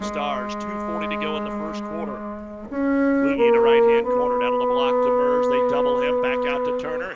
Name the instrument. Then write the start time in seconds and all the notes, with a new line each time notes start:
bassoon
0.00 G#3
2.70 C#4
3.37 A#3
4.03 B3